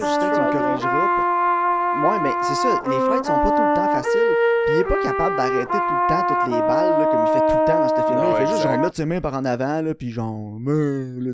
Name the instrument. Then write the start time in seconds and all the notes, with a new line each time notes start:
trombone
0.00 D4
0.81 F4
2.83 C4
3.24 D4
4.03 A#4
4.85 G4
5.68 F4
6.49 D#4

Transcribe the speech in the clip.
Il Justin, tu me corrigeras. Ouais, mais c'est ça, les fights sont pas tout le temps faciles, puis il est pas capable d'arrêter tout le temps toutes les balles, là, comme il fait tout le temps dans ce film-là. Non, il fait juste genre mettre ses mains par en avant, là, puis genre, là,